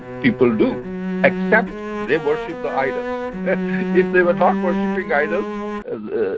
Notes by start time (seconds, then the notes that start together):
0.00 B2
0.83 F#3
1.69 G#3
2.09 A#3
2.50 B3
3.32 F#3
4.19 G3
5.00 G#3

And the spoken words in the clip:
people do, except they worship the idols. if they were not worshiping idols, uh,